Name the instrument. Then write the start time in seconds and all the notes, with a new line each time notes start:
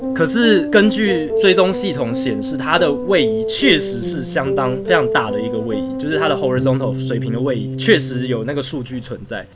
tuba
0.00 C4
0.41 D4
0.82 C4
1.06 A#3
1.28 A3
1.70 B3
2.08 C4
2.75 B3
3.15 A3
3.60 G3
4.01 F3
4.44 G3
4.84 A3
5.27 B3
5.69 C4
6.11 G3
6.56 C3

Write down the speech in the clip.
可是根据追踪系统显示，它的位移确实是相当非常大的一个位移，就是它的 horizontal 水平的位移确实有那个数据存在。